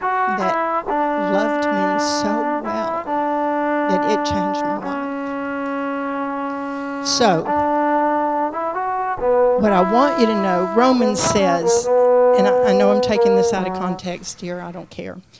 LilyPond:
\new Staff \with { instrumentName = "trombone" } { \time 4/4 \tempo 4 = 137 fis'4 e'4 d'2~ | d'2 e'4 d'4~ | d'2. cis'4~ | cis'1~ |
cis'4 d'2~ d'8 e'8 | fis'4 b4 e'2~ | e'4 b8 e'8 cis'8 ais8 b4~ | b2 ais4 fis4 | }